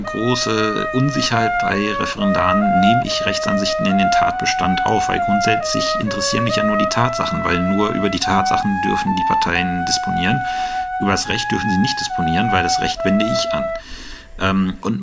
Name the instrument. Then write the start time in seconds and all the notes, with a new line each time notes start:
flute
0.03 D#5
1.31 F5
1.71 C#5
2.18 D#5
2.61 F5
3.04 D#5
3.88 F5
4.30 F#5
5.17 F5
5.60 D#5
6.05 C#5
6.48 D#5
6.88 E5
8.20 F#5
8.61 G#5
9.05 A5
9.52 F#5
11.22 G#5
12.07 F#5
12.96 E5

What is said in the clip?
große Unsicherheit bei Referendaren, nehme ich Rechtsansichten in den Tatbestand auf, weil grundsätzlich interessieren mich ja nur die Tatsachen, weil nur über die Tatsachen dürfen die Parteien disponieren. Über das Recht dürfen sie nicht disponieren, weil das Recht wende ich an. Ähm, und